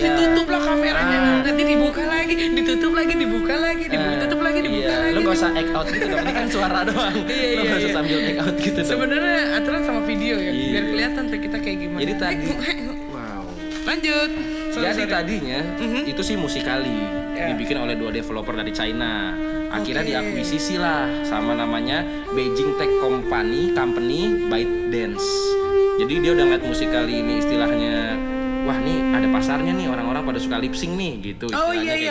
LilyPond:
\new Staff \with { instrumentName = "viola" } { \time 4/4 \tempo 4 = 62 e'8 d'8 c'8 d'8 e'2 | d'4 e'4 d'2~ | d'1~ | d'2 dis'2 |
d'2. dis'4~ | dis'4 d'2 g'4 | f'2 g'4 f'8 dis'8 | d'4 c'2. | }